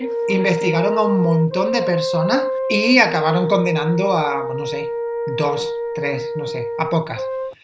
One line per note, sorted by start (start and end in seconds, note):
0.00 1.50 A#4
1.50 3.00 C5
3.02 7.14 A#4
7.15 7.52 C5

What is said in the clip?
Investigaron a un montón de personas y acabaron condenando a, pues, no sé, dos, tres, no sé, a pocas.